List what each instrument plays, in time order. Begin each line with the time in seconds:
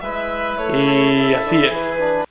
0.00 bassoon G#3, trombone E4, oboe B4, violin E5
0.57 bassoon A3, violin C#5
0.86 oboe A4
1.13 bassoon C#3, violin E5
1.44 bassoon D3
1.68 bassoon E3, oboe G#4, violin B4
1.99 trombone D4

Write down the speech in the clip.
Y así es.